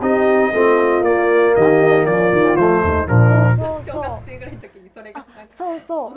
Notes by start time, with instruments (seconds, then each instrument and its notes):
0.00 tuba C4, trombone D#4, horn G4, trumpet D#5
0.53 tuba A3, trombone C4, horn F4
1.00 tuba A#3, trombone A#3, trumpet D5
1.55 tuba D#3, horn G4, trumpet D#5
2.05 tuba F3, horn F4, trumpet D5
2.32 tuba D#3
2.56 tuba F3, trombone A3, trumpet C5
2.82 tuba D#2, horn D#4
3.06 tuba A#2, trombone F3, horn D4, trumpet A#4